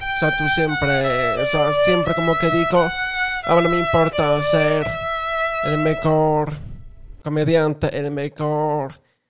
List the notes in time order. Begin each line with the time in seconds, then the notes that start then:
0.00 G5
0.68 F#5
1.03 E5
1.36 D5
2.05 E5
2.75 F#5
3.43 E5
4.12 D5
4.80 E5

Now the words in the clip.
O sea, tú siempre... O sea, siempre como que digo, ahora no me importa ser el mejor comediante, el mejor